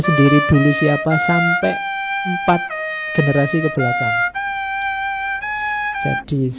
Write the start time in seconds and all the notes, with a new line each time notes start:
0.02 D5
0.53 D#5
1.10 F5
1.62 G5
2.69 D#5
3.78 F5
4.34 G5
5.41 G#5
5.94 G5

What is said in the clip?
sendiri dulu siapa sampai empat generasi ke belakang. Jadi